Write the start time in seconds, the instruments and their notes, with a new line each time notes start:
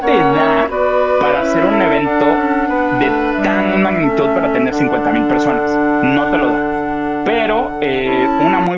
0.00 bassoon A#3, clarinet C#4, oboe C#5, flute F#5
0.35 flute E5
0.68 bassoon B3, clarinet F#4, oboe B4, flute D5
1.34 bassoon C#4, clarinet E4, flute E5
1.70 oboe A4
2.01 clarinet D4, bassoon D4, flute F#5
2.35 bassoon C#4
2.68 bassoon B3, oboe B4
2.99 bassoon A3
3.33 bassoon G3, flute E5
4.00 bassoon A3, clarinet C#4, oboe A4
4.69 bassoon D3, clarinet D4, flute F#5
8.02 bassoon C#4, clarinet E4, flute A5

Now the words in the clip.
te da para hacer un evento de tan magnitud para tener 50 mil personas. No te lo da. Pero eh, una muy